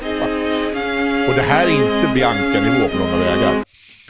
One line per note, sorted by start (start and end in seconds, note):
0.00 0.72 C4
0.00 0.72 D#4
0.00 3.24 G#4
0.00 0.74 D#5
0.72 1.45 C#4
0.72 1.46 F5
1.46 2.15 G#3
1.46 2.18 C4
1.46 2.17 D#5
2.15 2.87 C#4
2.15 2.90 C#4
2.15 2.87 F5
2.87 3.63 G#3
2.87 3.62 C4
2.87 3.60 D#5
3.24 3.60 F#4